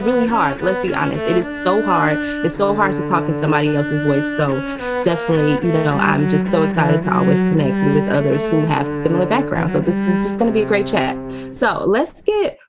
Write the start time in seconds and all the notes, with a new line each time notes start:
0.00 B3
0.30 C#4
0.59 B3
0.89 C#4
1.14 A3
1.42 D4
2.55 D3
3.64 D4
4.51 C#4
4.79 B3
5.06 A#3
5.35 B3
5.62 A3
5.93 G3
6.18 F#3
6.47 G3
6.74 E3
7.02 F#3
7.58 G3
8.16 A3
8.70 D3
9.55 E3
9.67 F#3
9.85 G3
10.42 C3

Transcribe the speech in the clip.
really hard let's be honest. It is so hard. It's so hard to talk in somebody else's voice. So definitely you know i'm just so excited to always connect with others who have similar backgrounds. So this is this going to be a great chat. So let's get